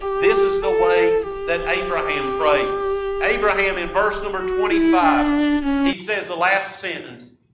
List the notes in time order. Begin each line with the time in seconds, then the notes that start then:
0.01 G4
0.62 A4
1.22 G4
4.38 F#4
4.69 E4
5.00 D4
5.62 C#4